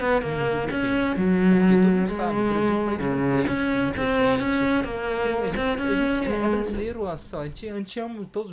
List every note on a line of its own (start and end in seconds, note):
0.00 0.22 B3
0.22 0.68 A#3
0.70 1.16 C#4
1.16 2.08 F#3
2.08 2.99 G#3
2.99 3.45 C#3
3.47 3.93 C#4
3.96 4.39 C4
4.39 4.84 C#4
4.84 5.53 A#3
5.56 5.77 C4
5.77 6.23 C#4
6.26 6.73 G#3